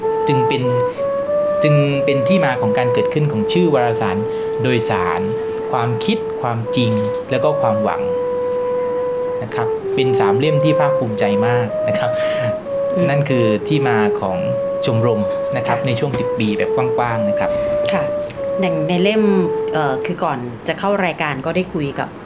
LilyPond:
\new Staff \with { instrumentName = "horn" } { \time 4/4 \tempo 4 = 95 a'4 b'8 cis''8 d''4 cis''4 | b'4 a'2.~ | a'2~ a'8 b'4 cis''8~ | cis''8 b'2~ b'8 a'8 g'8~ |
g'8 c''4 b'4 dis''4. | cis''4 c''8 gis'4 cis''4.~ | cis''4. b'8 a'4 d''4~ | d''4 cis''4 a'2 | }